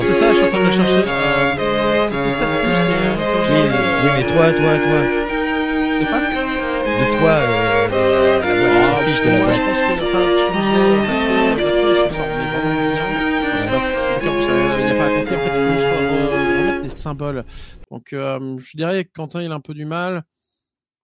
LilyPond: <<
  \new Staff \with { instrumentName = "violin" } { \time 4/4 \tempo 4 = 114 cis''4. dis''8 f''4 dis''4 | f''2 dis''4 f''4 | gis''2 g''2~ | g''4 gis''8 g''8 f''4 dis''4 |
f''4 g''4 a''4 ais''4~ | ais''4 a''4 d''4 g''4~ | g''2. gis''4~ | gis''4 f''2 gis''4 | }
  \new Staff \with { instrumentName = "violin" } { \time 4/4 gis'4 ais'8 c''8 cis''4 c''4 | cis''2 c''4 cis''4 | ais'1 | c''2 cis''4 c''4 |
ais'2 c''4 d''4 | dis''2 d''4 ais'4~ | ais'2 c''4 cis''4 | c''4 gis'2. | }
  \new Staff \with { instrumentName = "viola" } { \time 4/4 f'4 fis'4 gis'2~ | gis'1 | f'2 dis'2~ | dis'2 ais'4 g'4 |
f'4 dis'2 f'4 | g'4 c'4 f'4 dis'4~ | dis'2. f'4 | dis'4 cis'2 f'4 | }
  \new Staff \with { instrumentName = "cello" } { \time 4/4 cis'4 fis4 cis4 gis4 | cis8 dis8 f8 fis8 gis4 cis'4 | d'2 dis'4. d'8 | c'8 ais8 gis4 ais4 c'4 |
d'4 dis'4 c'4 ais4 | g4 a4 ais4 dis4~ | dis4 dis'8 d'8 c'8 ais8 gis4~ | gis4 cis2 cis'4 | }
>>